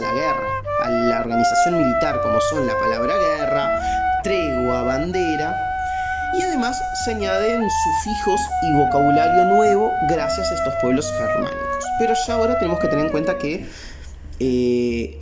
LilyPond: \new Staff \with { instrumentName = "flute" } { \time 4/4 \tempo 4 = 142 c''4. d''8 e''4 f''4 | e''4 d''4 c''4 d''4 | e''4 fis''4 e''2 | fis''1~ |
fis''4 e''4 a''4 gis''4 | fis''4 f''2 fis''4 | e''2 dis''4 cis''4 | fis''4 e''4 dis''4 cis''4 | }